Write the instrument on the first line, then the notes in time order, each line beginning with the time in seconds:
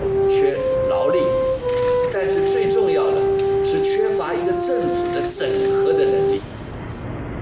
horn
0.00 G4
0.54 C5
1.61 B4
2.12 G4
4.25 F4
5.35 G4